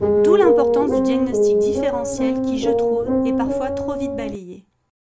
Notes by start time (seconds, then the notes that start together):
0.00 G#3
0.42 A#3
0.89 C4
1.31 G#3
1.74 C#4
2.17 C4
2.62 A#3
3.06 C4
3.46 C#4